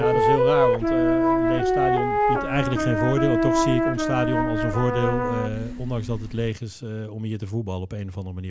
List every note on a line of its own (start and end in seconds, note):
0.00 0.36 A4
0.36 0.76 B4
0.81 1.58 E4
1.58 1.96 F#4
1.96 2.35 G#4
2.35 2.74 C#4
2.75 3.14 D#4
3.15 3.94 E4
3.96 4.73 D#4
4.73 5.52 B3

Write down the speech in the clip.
Ja, dat is heel raar, want uh, een leeg stadion biedt eigenlijk geen voordeel. Want toch zie ik ons stadion als een voordeel, ondanks dat het leeg is, om hier te voetballen op een of andere manier.